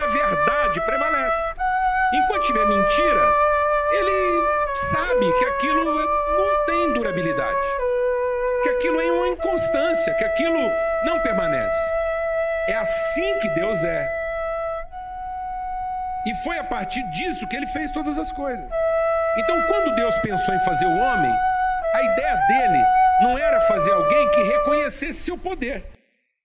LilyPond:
\new Staff \with { instrumentName = "flute" } { \time 4/4 \tempo 4 = 77 d''4 e''4 fis''4 d''4~ | d''2 cis''8 b'8 cis''8 d''8~ | d''4 cis''4 b'2 | e''1~ |
e''2. fis''4~ | fis''1 | e''2 fis''2 | e''8 fis''16 g''16 fis''4 e''8 d''4. | }